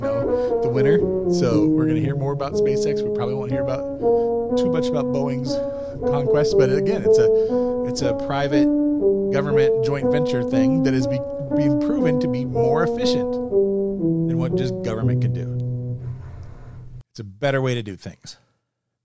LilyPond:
\new Staff \with { instrumentName = "tuba" } { \time 4/4 \tempo 4 = 120 cis'8 b8 ais8 gis8 fis8 f8 dis4 | cis4 gis2 cis'4 | ais4 b2 cis'4 | b8 a8 g4 a4 b4 |
cis'4 d'4 g4 a4 | b4 c'4 cis'4 d'4 | b4 ais4 b4 g4 | e4 fis4 b,2 | }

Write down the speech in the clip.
know the winner. So we're going to hear more about SpaceX. We probably won't hear about too much about Boeing's conquest, but again, it's a it's a private government joint venture thing that is be, being proven to be more efficient than what just government can do. It's a better way to do things.